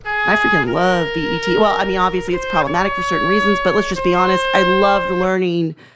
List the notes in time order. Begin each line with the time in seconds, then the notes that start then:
0.04 G#4
0.66 A#4
2.32 C5
2.66 C#5
3.95 C5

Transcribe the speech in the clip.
And I freaking love BET. Well, I mean, obviously it's problematic for certain reasons, but let's just be honest. I loved learning